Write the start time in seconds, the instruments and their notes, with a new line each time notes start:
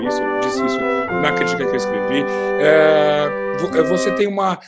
0.00 tuba B3, trombone D4, horn G4, trumpet D5
0.53 tuba C4, trombone C4, trumpet E5
0.79 trombone B3
1.08 tuba F3, trombone C4, horn A4, trumpet F5
1.58 tuba G3, trombone B3, horn G4, trumpet D5
3.16 trombone G4, horn B4
3.69 tuba C4, horn C5, trumpet D#5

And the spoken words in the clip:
isso, eu disse isso na crítica que eu escrevi, é, você tem uma...